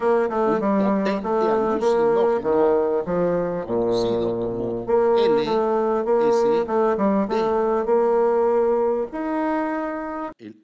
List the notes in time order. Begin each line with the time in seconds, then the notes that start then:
0.00 A#3
0.29 A3
0.60 G3
1.23 A3
1.79 A#3
2.42 D#3
3.05 F3
3.65 A#2
4.86 A#3
5.44 A3
6.04 A#3
6.66 A3
6.97 G3
7.28 A3
7.85 A#3
9.12 D#4